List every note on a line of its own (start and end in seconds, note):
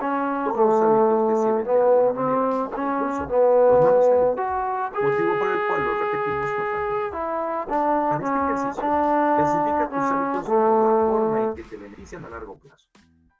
0.00 0.54 C#4
0.54 1.64 A3
1.64 2.14 B3
2.14 2.69 C4
2.76 3.28 C#4
3.28 4.36 B3
4.36 4.91 F#4
4.94 7.12 G#4
7.12 7.67 E4
7.69 8.20 D4
8.20 8.75 C#4
8.80 9.90 D4
9.90 10.45 C#4
10.46 11.56 A3